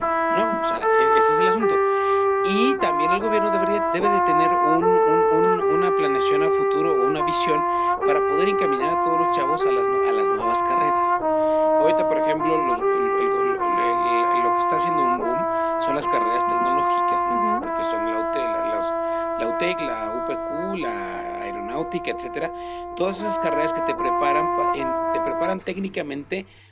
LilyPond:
\new Staff \with { instrumentName = "trombone" } { \time 4/4 \tempo 4 = 75 e'4 a'4 g'4. f'8 | e'4 f'4 a'4 g'4~ | g'4 f'4 g'4 f'4 | g'4 f'4 dis'4. f'8 |
g'4 f'2 e'4 | f'2 e'2~ | e'2 f'2~ | f'4 e'4 f'4 e'4 | }